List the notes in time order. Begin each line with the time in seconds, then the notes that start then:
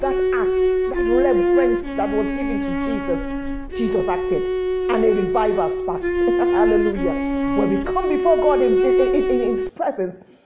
0.00 F#4
0.93 F4
1.82 C#4
3.71 F#4
6.01 F4
6.95 C#4
7.85 F#4